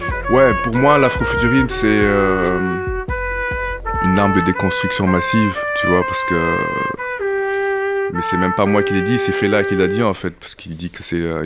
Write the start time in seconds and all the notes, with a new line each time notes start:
0.00 C#5
0.10 B4
0.24 C#5
0.73 B4
1.20 A#4
1.69 F#4
3.08 B4
3.85 A4
4.54 B4
5.06 C5
5.54 D5
6.00 C5
6.97 B4
7.20 G4
8.13 A4
8.65 G4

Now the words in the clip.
Ouais, pour moi, l'afrofuturisme, c'est euh, une arme de déconstruction massive, tu vois, parce que. Mais c'est même pas moi qui l'ai dit, c'est Fela qui l'a dit en fait, parce qu'il dit que c'est